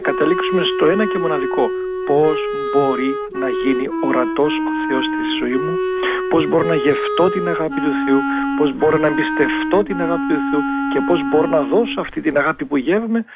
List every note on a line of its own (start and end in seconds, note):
0.00 2.18 F#4
2.19 3.28 G#4
3.31 3.85 F#4
3.86 4.39 E4
4.39 5.47 D#4
5.47 6.56 F#4
6.56 7.65 G#4
7.66 8.75 C#4
8.75 9.84 D#4
9.85 12.03 C#4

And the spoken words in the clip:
καταλήξουμε στο ένα και μοναδικό πώς μπορεί να γίνει ορατός ο Θεός στη ζωή μου, πώς μπορώ να γευτώ την αγάπη του Θεού, πώς μπορώ να εμπιστευτώ την αγάπη του Θεού; Και πώς μπορώ να δώσω αυτή την αγάπη που γεύουμε